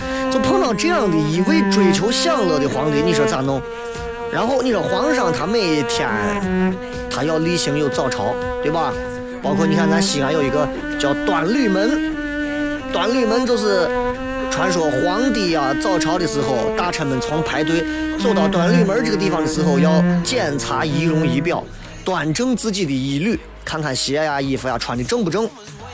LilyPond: \new Staff \with { instrumentName = "cello" } { \time 4/4 \tempo 4 = 89 c'4 gis4 g4 c'4 | a4 ais2 b4 | ais4 gis8 fis8 b2~ | b2 g4 c'4 |
d'4 dis'4 d'4 c'4 | b4 c'4 d'4 dis'4 | a4 ais4 dis'4 g8 f8 | dis4 f4 ais,4 e4 | }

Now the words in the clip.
就碰到这样的一味追求享乐的皇帝，你说咋弄？然后你说皇上他每一天他要例行有早朝，对吧？包括你看咱西安有一个叫端吕门，端吕门就是。传说皇帝啊，早朝的时候，大臣们从排队走到端吕门这个地方的时候，要检查仪容仪表，端正自己的衣履，看看鞋呀、衣服呀穿的正不正。